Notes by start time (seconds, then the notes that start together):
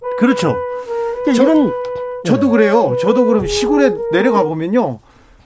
0.01 B4
0.86 A#4
1.13 B4
2.27 C#5
2.84 B4
3.39 G#4
3.95 A#4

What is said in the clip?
그렇죠. 그러니까 저, 이런 저도 네. 그래요. 저도 그럼 시골에 내려가 보면요.